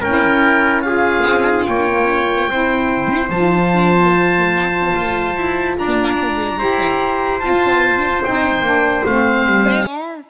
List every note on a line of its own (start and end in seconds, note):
0.00 1.24 C#4
0.00 0.84 E4
0.00 0.82 A#4
0.00 0.82 G5
0.82 2.49 F4
0.82 1.67 G#4
0.82 1.64 F5
1.25 1.66 C4
1.66 2.48 A#3
1.66 2.50 C#5
1.66 3.30 G5
2.48 3.29 C4
2.48 3.29 E4
2.48 5.79 C5
3.29 4.93 F3
3.29 6.58 F4
3.29 5.76 A5
4.95 5.36 F4
5.36 5.77 E4
5.78 6.58 D4
5.78 6.58 D5
5.78 7.40 A#5
6.58 7.40 E4
6.58 7.40 G4
6.58 9.87 C5
7.40 8.23 F4
7.40 8.24 F4
7.40 8.22 A5
8.24 8.61 C4
8.24 8.64 D#4
8.24 9.06 G5
8.61 9.02 A#3
8.61 9.05 D4
9.05 9.46 A3
9.05 9.87 C4
9.05 9.87 F5
9.46 9.87 G3